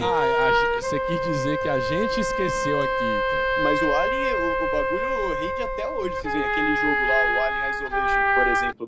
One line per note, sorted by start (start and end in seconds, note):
0.00 0.82 A#4
0.82 6.23 C5
6.23 7.90 G#4
7.90 8.73 G4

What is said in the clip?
Ah, você quis dizer que a gente esqueceu aqui, então. Mas o Alien, o, o bagulho rende até hoje. Vocês veem aquele jogo lá, o Alien Isolation, por exemplo.